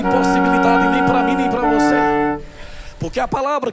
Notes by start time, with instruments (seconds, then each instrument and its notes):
0.00 bassoon F#3, clarinet C#4, oboe A#4, flute F#5
1.58 bassoon D3, clarinet D4, oboe A4